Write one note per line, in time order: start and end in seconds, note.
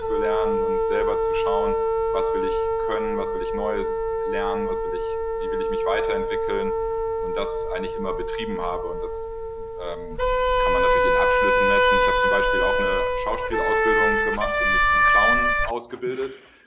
0.00 10.14 A4
10.18 13.51 B4
13.51 14.35 A4
14.40 15.67 D5